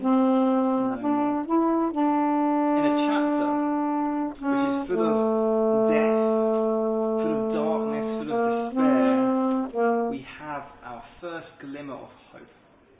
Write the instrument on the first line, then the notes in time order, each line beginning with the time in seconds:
saxophone
0.00 C4
0.98 D4
1.45 E4
1.91 D4
4.38 C#4
4.87 A3
8.25 A#3
8.71 C4
9.70 A#3